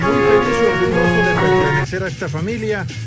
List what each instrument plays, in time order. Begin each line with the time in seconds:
0.00 double bass C#4, cello F4, viola G#4, trumpet C#5
0.22 double bass C4
0.46 double bass A#3, viola A#4
0.70 cello F#4
0.91 double bass F3, cello G#4, viola C#5, trumpet G#5
1.36 double bass F#3, cello F#4, trumpet A#5
1.63 cello F4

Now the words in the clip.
Muy feliz y orgulloso de pertenecer a esta familia.